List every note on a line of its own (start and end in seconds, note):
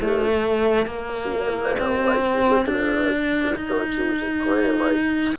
0.00 0.86 A3
0.86 1.75 A#3
1.79 2.65 C4
2.65 3.55 D4
3.55 5.34 D#4